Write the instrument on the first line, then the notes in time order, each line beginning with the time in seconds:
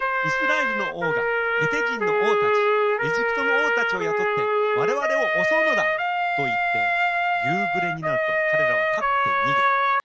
trumpet
0.00 C5
1.00 A#4
2.00 G#4
2.98 A#4
4.00 G#4
5.01 D#5
5.97 F5
8.02 D#5
9.00 C#5